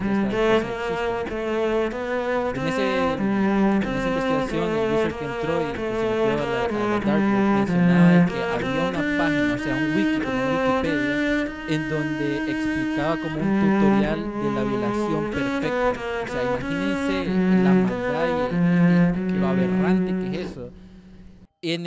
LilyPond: \new Staff \with { instrumentName = "cello" } { \time 4/4 \tempo 4 = 94 g8 a8 ais4 a4 b4 | c'4 g4 c'4 a4 | ais4 a4 ais8 gis8 g4 | f4 ais8 c'8 d'4 dis'4 |
c'4 d'4 dis'2~ | dis'4 g4 gis2 | cis'8 b8 ais8 b8 cis'4 fis4 | b4 f4 fis2 | }